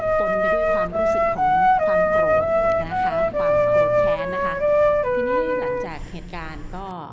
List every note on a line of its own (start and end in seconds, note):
0.00 0.87 D#5
0.91 1.35 E5
1.35 1.78 F#5
1.78 2.40 D#5
2.40 2.84 E5
2.89 3.10 F#5
3.10 3.31 E5
3.32 4.16 D5
4.16 4.59 C#5
4.59 5.03 D5
5.03 5.90 B4